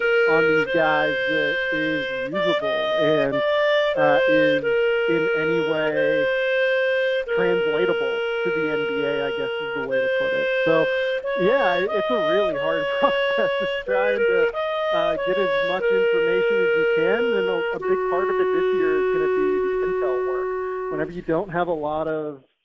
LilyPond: \new Staff \with { instrumentName = "clarinet" } { \time 4/4 \tempo 4 = 91 ais'4 c''2~ c''8 d''8 | dis''4 d''4 c''4 ais'4~ | ais'4 c''2 ais'4~ | ais'2. c''4~ |
c''4 cis''4 dis''4 cis''4~ | cis''4 b'8 ais'8 dis''4 cis''4 | ais'2. fis'4~ | fis'1 | }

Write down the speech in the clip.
on these guys that is usable and uh, is in any way translatable to the NBA, I guess is the way to put it. So, yeah, it's a really hard process. It's trying to uh, get as much information as you can, and a, a big part of it this year is going to be the intel work. Whenever you don't have a lot of